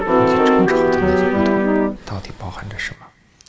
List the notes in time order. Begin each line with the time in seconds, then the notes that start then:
0.00 E3 C4 F#4 A4
0.36 D#3
0.66 E3 B3 G4
1.00 F#3
1.31 G3 E4
1.62 D#4